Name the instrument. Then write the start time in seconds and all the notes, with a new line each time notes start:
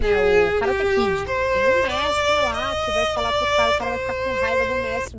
violin
0.02 G#4
0.62 G4
1.27 C5
1.89 D5
2.53 D#5
3.16 D5
3.80 C5